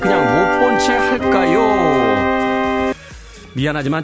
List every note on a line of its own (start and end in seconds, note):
0.00 1.18 B3
0.00 1.18 D4
0.00 1.19 G4
0.00 0.57 F5
0.57 1.16 G5
1.18 2.93 C4
1.18 2.93 G4
1.18 2.93 C5
1.18 2.93 D#5